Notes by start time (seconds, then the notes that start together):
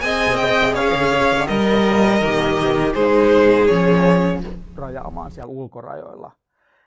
0.00 C4 G#4 D#5 G#5
0.36 G5
0.73 C#4 C#5 F5
1.46 G3 A#4 D#5
2.20 D#3 G4
2.93 G#3 D#4 G#4 C5
3.66 F3 C#4 C#5